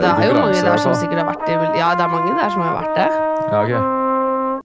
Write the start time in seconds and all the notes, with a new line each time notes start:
0.00 D4
1.40 D#4
1.85 F4
2.80 D#4
3.70 C4